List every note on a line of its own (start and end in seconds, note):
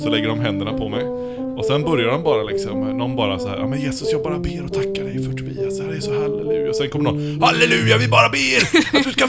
0.00 0.67 D4
0.68 0.91 C4
0.92 1.36 B3
1.36 1.59 C4
1.59 1.81 A3
1.81 2.23 B3
2.23 2.45 A3
2.48 2.70 G3
2.70 3.36 C4
3.36 3.55 B3
3.55 4.00 C4
4.02 4.24 A3
4.25 4.69 F3
4.70 5.12 G3
5.12 5.56 C3
5.56 6.00 G3
6.01 6.45 G#3
6.45 6.89 A3
6.93 7.36 D3
7.36 7.80 E3
7.80 8.24 A2